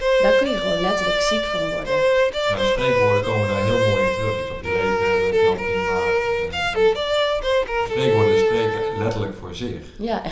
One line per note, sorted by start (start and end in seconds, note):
0.00 0.45 C5
0.45 1.84 D5
1.85 2.31 C5
2.33 2.56 D5
2.56 2.77 C5
2.77 3.22 B4
3.22 4.62 C5
4.63 5.31 A#4
5.31 5.55 A4
5.57 6.50 A#4
6.52 6.74 F5
6.74 6.95 A4
6.95 7.41 D5
7.42 7.65 C5
7.67 7.89 A#4
7.89 9.28 A4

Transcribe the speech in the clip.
daar kun je gewoon letterlijk ziek van worden. Ja, de spreekwoorden komen daar heel mooi in terug. Iets op je leven hebben, knoop in je maag. eh, dus de spreekwoorden spreken letterlijk voor zich. Ja, en